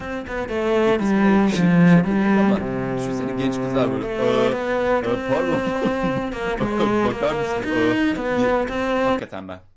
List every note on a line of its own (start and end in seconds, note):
0.00 0.26 C4
0.27 0.49 B3
0.49 0.99 A3
0.99 1.51 G3
1.55 2.04 F3
2.04 2.56 G3
2.59 4.01 C3
4.01 4.52 A3
4.52 5.03 B3
5.04 6.32 C4
6.32 6.58 A#3
6.59 7.11 G#3
7.11 7.62 A#3
7.64 8.15 D#4
8.16 8.67 B3
8.68 9.19 C4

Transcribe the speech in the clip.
bir kısmına yakışabilir ama düşünsene genç kızlar böyle "Ee, e, pardon bakar mısın Ee," diye hakikaten ben